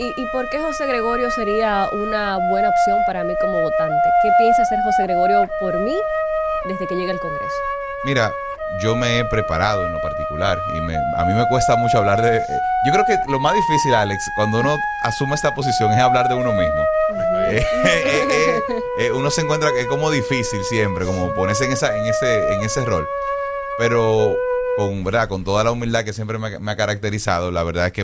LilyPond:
\new Staff \with { instrumentName = "flute" } { \time 4/4 \tempo 4 = 77 dis''2. f''4 | dis''4 f''4 fis''8 f''8 dis''4~ | dis''8 cis''2~ cis''8 dis''4~ | dis''2 f''2 |
fis''4 ais''4 gis''2 | fis''4 dis''4 e''8 dis''8 cis''4 | b'2. cis''4 | dis''4 cis''2 b'4 | }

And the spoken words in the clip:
¿Y, ¿Y por qué José Gregorio sería una buena opción para mí como votante? ¿Qué piensa hacer José Gregorio por mí desde que llegue al Congreso? Mira, yo me he preparado en lo particular y me, a mí me cuesta mucho hablar de... eh, yo creo que lo más difícil, Alex, cuando uno asume esta posición es hablar de uno mismo. Eh, eh, eh, eh, uno se encuentra que es como difícil siempre, como ponerse en, esa, en, ese, en ese rol. Pero con, ¿verdad? con toda la humildad que siempre me, ha- me ha caracterizado, la verdad es que